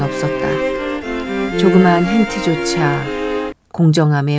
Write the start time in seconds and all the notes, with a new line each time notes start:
0.00 C3 D#4 G4 C5
0.49 C4
0.76 A#3 D4
1.01 A3 C4 F4 F5
1.26 G3 G4
1.50 F3 F4 A4
1.78 D#4
2.00 A#3 C#4 A#4
2.26 C4 D#4
2.52 C#4 F4
3.00 C4 D#4 G#4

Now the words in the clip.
없었다. 조그마한 힌트조차 공정함에